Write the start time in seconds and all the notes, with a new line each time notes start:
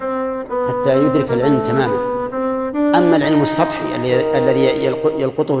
0.00 C4
0.49 B3
0.92 C4
1.27 A#3
1.40 A3
1.83 B3
2.30 C4
2.72 D4
3.20 D#4
4.08 D#3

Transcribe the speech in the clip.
حتى يدرك العلم تماما. أما العلم السطحي الذي يلقطه